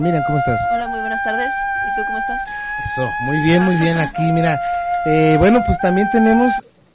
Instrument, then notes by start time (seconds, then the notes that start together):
flute
0.00 F5
0.84 G5
2.45 G#5
4.13 F5
5.77 G5